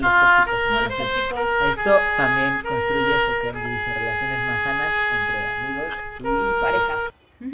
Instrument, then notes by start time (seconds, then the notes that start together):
oboe
0.02 F4
0.46 A#4
0.89 C5
1.35 A#4
1.76 G#4
2.63 A#4
3.54 G#4
6.23 A#4